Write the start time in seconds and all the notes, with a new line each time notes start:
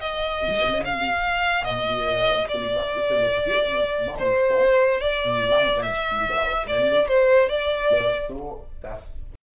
0.00 D#5
0.84 F5
1.64 D#5
2.48 D5
4.18 C5
5.00 D5
5.82 E5
6.67 D5
7.08 C5
7.48 D5